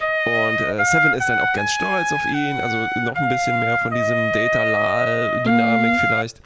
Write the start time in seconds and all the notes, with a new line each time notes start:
0.00 D#5
0.77 F5
1.19 F#5
1.56 G#5
2.34 F#5
3.14 F5
3.90 D#5
5.45 F5